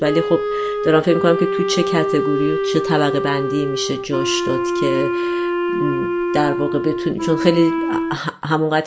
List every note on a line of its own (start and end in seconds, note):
0.00 1.02 G#4
1.05 4.10 G4
4.10 7.15 F4
7.15 8.16 E4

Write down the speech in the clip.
ولی خب دارم فکر می‌کنم که تو چه کتگوری و چه طبقه بندی میشه جاش داد که در واقع بتونی چون خیلی همونقدر